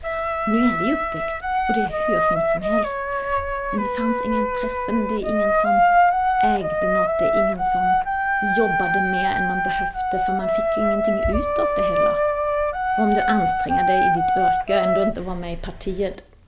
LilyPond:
\new Staff \with { instrumentName = "flute" } { \time 4/4 \tempo 4 = 127 e''2. fis''4 | dis''4 e''8 dis''8 cis''2 | b'2. dis''4 | f''4 fis''4 dis''4 e''4 |
fis''4 g''2.~ | g''4 fis''4 e''2 | d''2. fis''4~ | fis''4 g''4 fis''4 e''4 | }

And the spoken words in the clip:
Och nu är det ju uppbyggt och det är hur fint som helst. Men det fanns inga intressen, det är ingen som ägde något, det är ingen som jobbade mer än man behövde för man fick ju ingenting ut av det heller. Och om du anstränger dig i ditt yrke, och ändå inte var med i partiet,